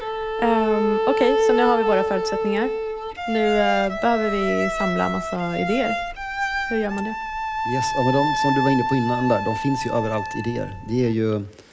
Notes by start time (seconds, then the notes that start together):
0.00 A4
3.16 F5
3.89 E5
5.38 F5
6.15 G5
6.88 A5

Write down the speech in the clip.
Um, Okej, okay, så nu har vi våra förutsättningar. Nu uh, behöver vi samla massa idéer. Hur gör man det? Yes, ja, men de som du var inne på innan där, de finns ju överallt, idéer. Det är ju,